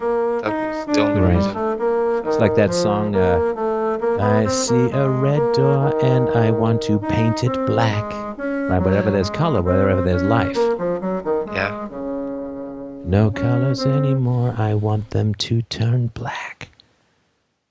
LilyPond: \new Staff \with { instrumentName = "bassoon" } { \time 4/4 \tempo 4 = 135 ais4 dis'4 d'4 g8 a8 | ais4 dis4 f4 ais4 | a4 ais8 b8 c'8 ais8 gis4 | ais4 dis2~ dis8. dis'16~ |
dis'8. c'4 gis4 cis'4 fis16~ | fis8. gis4 c'4 cis'4 ais16~ | ais16 f8 fis8 dis8 gis4 cis4~ cis16~ | cis2 cis'4 c'4 | }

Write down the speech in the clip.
that was the only Right. reason. So It's like that song, uh, I see a red door and I want to paint it black. Right, wherever there's color, wherever there's life. yeah, No colors anymore. I want them to turn black.